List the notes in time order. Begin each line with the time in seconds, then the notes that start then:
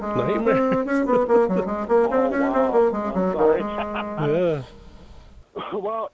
0.00 G#3
0.44 C4
0.85 C#4
1.05 B3
1.27 A#3
1.48 F#3
1.66 G#3
1.88 A#3
2.10 C4
2.30 C#4
2.53 C4
2.71 A#3
2.91 G#3
3.14 F#3
3.37 D#3
3.58 G#3